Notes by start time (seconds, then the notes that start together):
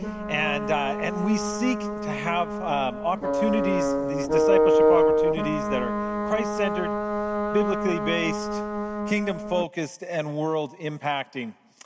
0.00 G#3
3.20 C#3
4.28 D#3
5.35 G#3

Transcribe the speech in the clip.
And, uh, and we seek to have um, opportunities, these discipleship opportunities that are Christ centered, biblically based, kingdom focused and world impacting.